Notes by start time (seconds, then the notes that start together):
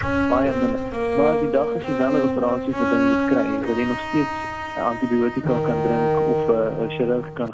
0.01 C#4
0.48 C4
0.92 A#3
1.83 C4
2.72 C#4
3.64 D#4
5.44 D#3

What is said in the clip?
baie minder. Maar die dag as jy wel 'n operasie vir ding moet kry, wil jy nog steeds antibiotika kan drink of 'n chirurg kan